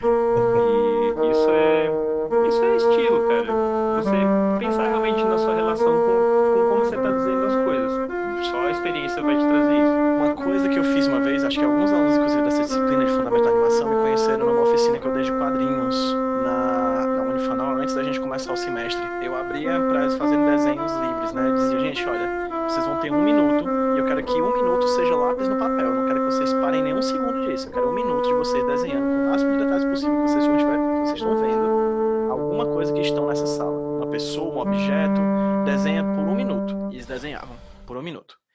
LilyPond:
\new Staff \with { instrumentName = "bassoon" } { \time 4/4 \tempo 4 = 52 ais4 dis4 ais4 a8 g8 | a4 ais4 c'4 f'4 | d'4 cis'4 d'4 c'8 ais8 | a8 ais8 c'2. |
f'4 c'8 d'8 e'8 c'8 f'8 e'8 | d'8 c'8 b4 c'2 | b4 cis'4 d'4 a4 | d2 g2 | }